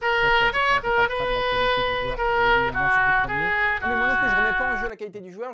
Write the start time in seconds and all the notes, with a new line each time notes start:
0.01 A#4
0.52 C#5
0.83 A#4
1.09 B4
2.17 A#4
2.73 F#4
3.27 G#4
3.80 F#4